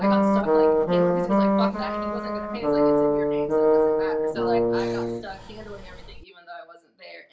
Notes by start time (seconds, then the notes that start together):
0.00 G3
0.44 D#3
0.86 F3
1.28 G3
1.72 G#3
2.61 D3
3.47 D#3
4.34 A#2